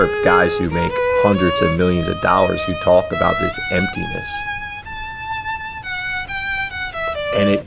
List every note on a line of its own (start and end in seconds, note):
0.00 0.66 G#4
0.70 0.90 A#4
0.90 1.34 B4
1.34 1.78 C#5
1.79 3.11 D#5
3.11 3.53 E5
3.53 3.94 F#5
3.94 4.82 G#5
4.84 5.82 A5
5.82 6.26 F#5
6.28 6.70 G5
6.70 6.92 F#5
6.93 7.14 E5
7.14 7.58 D5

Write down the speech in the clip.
are guys who make hundreds of millions of dollars who talk about this emptiness. And it